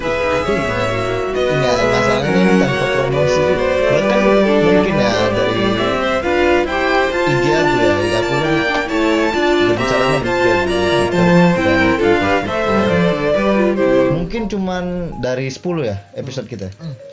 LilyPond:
<<
  \new Staff \with { instrumentName = "violin" } { \time 4/4 \tempo 4 = 135 e''2. dis''4 | e''4 fis''2 d''4~ | d''1~ | d''4 e''4 f''4 g''4 |
a''2 ais''8 a''8 g''4 | a''2 ais''4 a''4 | ais''4 a''4 g''4 f''4 | e''4 d''2 c''4 | }
  \new Staff \with { instrumentName = "violin" } { \time 4/4 b'4 cis''2 b'4~ | b'4 ais'4 cis''4 b'4 | c''4 b'4 a'4 b'8 c''8 | d''4. c''8 b'4 c''4~ |
c''4 d''2. | cis''4 d''4 e''4 c''4 | d''4 c''4. ais'8 a'8 b'8 | c''2 b'4 g'4 | }
  \new Staff \with { instrumentName = "viola" } { \time 4/4 gis'2 fis'2 | gis'4 cis'4 fis'2~ | fis'4 g'4 d'4 g'4~ | g'2 f'4 g'4 |
f'2. e'8 d'8 | e'4 f'4 g'4 f'4~ | f'2 e'4 f'8 g'8 | a'2 g'8 f'8 e'4 | }
  \new Staff \with { instrumentName = "cello" } { \time 4/4 e'8 dis'8 cis'8 b8 ais4 b4 | gis4 fis4 ais4 b4~ | b8 a8 g4. fis8 g8 a8 | b8 g8 c'4 d'4 e'4 |
f'4 d'4 ais2 | a4 d'4 c'4 f'4 | ais4 f4 c'4 d'4 | a8 g8 f8 d8 g4 c4 | }
>>